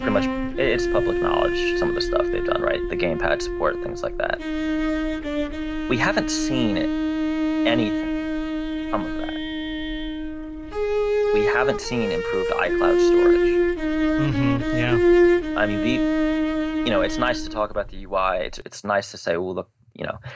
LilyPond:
\new Staff \with { instrumentName = "viola" } { \time 4/4 \tempo 4 = 109 c'4 f'2.~ | f'1 | dis'4. d'8 dis'2~ | dis'1~ |
dis'2.~ dis'8 gis'8~ | gis'4. ais'4. f'4~ | f'4 dis'4 cis'8 dis'8 f'4 | dis'1 | }